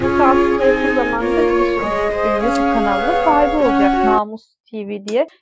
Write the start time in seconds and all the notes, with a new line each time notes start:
0.00 C#4 F4 G#4 C#5
0.59 C4 D#4 G#5
1.18 A#3 F4 A#4 C#5
1.49 C#5
1.80 G#3 G#4 D#5
2.11 C5
2.40 C#4 C#5 F5
2.98 B3
3.60 C#4 F#5
3.92 F#4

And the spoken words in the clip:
Buse aslında yakın zamanda bir e, YouTube kanalında sahibi olacak Namus TV diye.